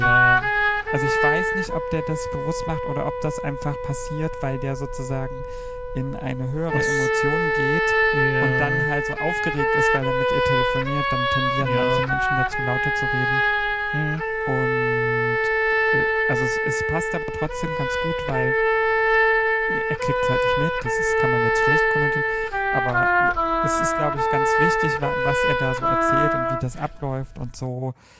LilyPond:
\new Staff \with { instrumentName = "oboe" } { \time 4/4 \tempo 4 = 72 fis'8 gis'8 a'4 b'2~ | b'1 | a'2. gis'8 a'8 | b'4 cis''4 b'8 fis'8 gis'4~ |
gis'4 a'2.~ | a'4 b'4 a'2 | b'4 a'2 g'8 f'8 | e'4 a'4 b'4 e'4 | }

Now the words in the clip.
ja, ja. Also ich weiß nicht, ob der das bewusst macht oder ob das einfach passiert, weil der sozusagen in eine höhere Ach Emotion geht ja. und dann halt so aufgeregt ist, weil er mit ihr telefoniert, dann tendieren Ja. manche Menschen dazu, lauter zu reden. Hm. Und äh, also es, es passt aber trotzdem ganz gut, weil er kriegt es halt nicht mit. Das ist, kann man jetzt schlecht konnotieren. Aber es ist, glaube ich, ganz wichtig, wa- was er da so erzählt und wie das abläuft und so,